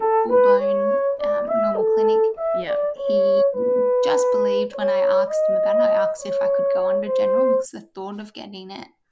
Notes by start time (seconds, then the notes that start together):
0.00 A4
0.29 B4
0.58 C#5
1.19 D5
1.48 E5
1.75 A4
2.36 E5
2.66 D5
2.96 C#5
3.52 B4
4.71 C#5
5.27 D#5
6.19 C#5
7.05 C5